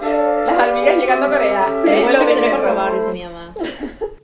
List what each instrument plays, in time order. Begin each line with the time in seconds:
0.00 bassoon D4, trombone A4, horn D5, flute F5
0.51 bassoon B3, trombone G4
1.04 bassoon C4, horn C5, flute E5
1.37 horn A#4
1.56 bassoon C#4, horn A4
2.13 bassoon D4, trombone F4, flute D5
2.62 bassoon A3, trombone E4, flute C5